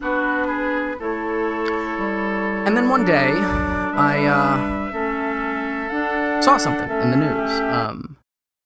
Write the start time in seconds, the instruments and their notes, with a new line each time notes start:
0.00 bassoon B3, clarinet D4, oboe F#4, flute B4
0.47 oboe G#4
0.98 bassoon A3, clarinet E4, oboe A4, flute C#5
1.98 bassoon G3
2.94 bassoon F#3, clarinet D4, flute D5
3.92 bassoon G3, oboe B4, flute E5
4.91 bassoon A3, clarinet C#4, oboe A4
5.88 bassoon D4, clarinet D4, flute F#5
6.86 bassoon A3, clarinet C#4, flute E5
7.36 oboe G4